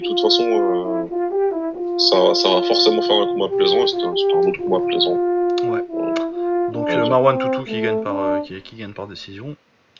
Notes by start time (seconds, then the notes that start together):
0.00 F4
0.83 E4
1.10 F4
1.30 G4
1.51 E4
1.75 F4
3.48 G4
3.92 F4
4.11 G4
4.58 F4
5.88 E4
6.31 F4
6.72 D4
7.20 C4
7.66 A3
8.05 D4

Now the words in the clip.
toute façon, ça, ça va forcément faire un combat plaisant et c'est un, un, autre combat plaisant. Ouais. Donc Ouais, euh, Marwan Toutou qui gagne par, euh, qui, qui gagne par décision.